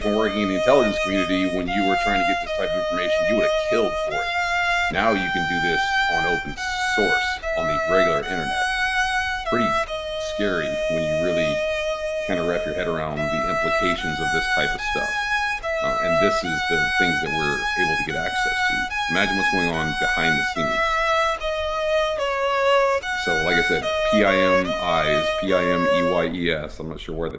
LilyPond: \new Staff \with { instrumentName = "violin" } { \time 4/4 \tempo 4 = 73 dis''2 f''4 dis''4~ | dis''4 f''4 g''2 | fis''4 e''4 fis''4. e''8 | dis''1 |
e''4 fis''4 gis''4 e''4 | fis''4 gis''4 fis''4 gis''4 | fis''4 e''4 dis''4 cis''4 | fis''4 dis''8 cis''8 dis''4 cis''4 | }